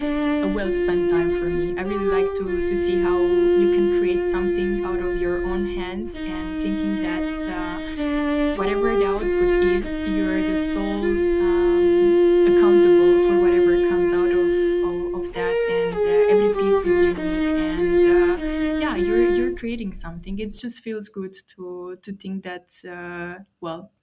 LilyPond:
\new Staff \with { instrumentName = "viola" } { \time 4/4 \tempo 4 = 98 d'4 f'2 g'4 | f'1~ | f'2 dis'2~ | dis'4 d'4 g'4 f'4 |
dis'2 f'2~ | f'1~ | f'4 ais'4 gis'4 g'8 f'8 | dis'4 f'4 dis'4 f'4 | }